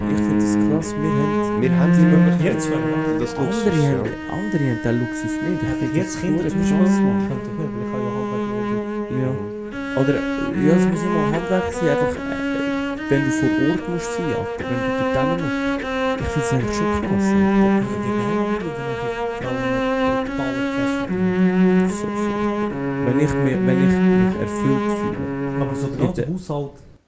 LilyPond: \new Staff \with { instrumentName = "cello" } { \time 4/4 \tempo 4 = 74 gis,4 gis4 f4 dis4 | ais4 dis'2. | g4 gis2. | cis'4 fis8 gis8 ais8 b8 cis'4 |
dis'4 ais4 c'4 cis'8 c'8 | ais8 gis8 g4 gis4 ais4 | c'4 cis'4 fis4 gis4 | cis4 fis4 gis4 cis4 | }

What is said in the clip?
Ich finde das krass. Wir haben, Wir haben die, Die- Möglichkeit, zwei, ja. das Luxus, andere, ja. haben, andere haben den Luxus nicht. Ich ich finde jetzt das Kinder zum Beispiel, krass, Mann. könnte ich nicht, weil ich habe ja handwerklichen Beruf. Ja. Mhm. Oder, ja, es muss nicht mal Handwerk sein, einfach, äh, wenn du vor Ort musst sein, Alter, wenn du dort hin musst. Ich finde es eigentlich schon krass, Alter. Würdet ihr daheim bleiben, wenn eure Frauen einen brutalen Cash verdienen? Sofort, Bro. Wenn ich, mir, wenn ich mich erfüllt fühle. Aber so der ganze der- Haushalt,